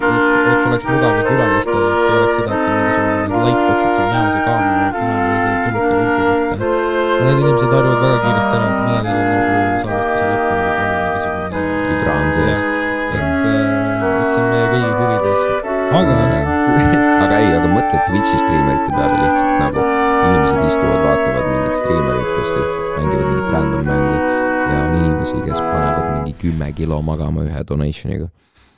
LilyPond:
<<
  \new Staff \with { instrumentName = "flute" } { \time 4/4 \tempo 4 = 73 ais'4. c''8 d''4 dis''4 | f''4 g''4 f''2 | c''4 d''4 dis''4 f''4 | dis''2 b'2 |
e''2 d''4 e''4 | fis''4. g''8 a''4 g''4 | fis''4 e''4 dis''4 cis''4~ | cis''4 b'2 gis'4 | }
  \new Staff \with { instrumentName = "oboe" } { \time 4/4 f'4 g'8 a'8 ais'4 a'4 | ais'2 a'4 ais'4 | c''4 ais'2 gis'4 | g'2 gis'2~ |
gis'4 fis'4. b'8 a'4~ | a'2. b'8 cis''8 | d''4 cis''4. b'4. | ais'4 fis'2 e'4 | }
  \new Staff \with { instrumentName = "clarinet" } { \time 4/4 d'4 dis'4 f'4 dis'4 | f'4 dis'8 d'8 c'4 d'4 | f'2 ais8 c'8 d'4 | ais2 dis'2 |
cis'2 b8 g'8 fis'8 e'8 | d'2 e'4 d'4 | cis'2 dis'8 fis'8 gis'4 | fis'8 e'8 dis'2 b4 | }
  \new Staff \with { instrumentName = "bassoon" } { \time 4/4 ais4 dis4 ais4 c'4 | d'4 dis'4 f'4 ais4 | a4 ais8 gis8 g4 ais,4 | dis2 gis2 |
cis'4 ais4 b4 cis'4 | d'2 cis'4 b4 | ais2 b4 e4 | fis4 b,2 e4 | }
>>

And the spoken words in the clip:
et, et oleks mugav ka külalistel, et ei oleks seda, et on mingisugune need lightbox'id sul näos ja kaamera punane, see tuluke vilgub, et mõned inimesed harjuvad väga kiiresti ära, mõnedel on nagu salvestuse lõpuni võib olla mingisugune vibra on sees. et, äh, et see on meie kõigi huvides aga kui aga ei, aga mõtle Twitch'i striimerite peale lihtsalt nagu inimesed istuvad, vaatavad mingeid striimereid, kes lihtsalt mängivad mingit random mängu ja on inimesi, kes panevad mingi kümme kilo magama ühe donation'iga.